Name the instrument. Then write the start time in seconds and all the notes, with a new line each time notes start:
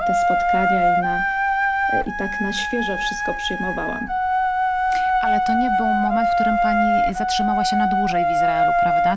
flute
0.00 F5
1.01 G5
2.05 G#5
4.07 F#5
6.08 F5
7.13 F#5
8.12 F5